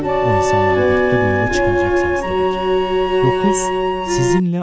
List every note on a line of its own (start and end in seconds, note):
0.00 0.75 C#4
0.00 1.46 F#4
0.00 1.50 D5
0.00 0.74 A5
0.74 1.49 B3
0.74 2.21 G#5
1.48 2.24 C#4
1.48 2.21 F4
1.48 4.40 C#5
2.21 4.40 F#3
2.21 4.07 F#4
2.21 4.40 A#5
4.07 4.40 F4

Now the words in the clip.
O insanlarla birlikte bu yola çıkacaksanız tabii ki. 9. Sizinle